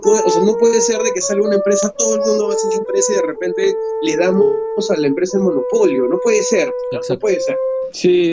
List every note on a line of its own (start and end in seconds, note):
0.02 0.49 A4
0.49 0.93 A#4
0.93 1.17 B4
1.20 1.44 C#5
1.44 1.92 D5
1.95 2.40 C#5
2.40 2.85 A4
2.85 3.33 B4
3.34 5.26 A4
5.27 7.19 B4
7.20 7.92 C5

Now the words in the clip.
puede, o sea, no puede ser de que salga una empresa, todo el mundo va a hacer esa empresa y de repente le damos a la empresa el monopolio. No puede ser, no puede ser. Sí,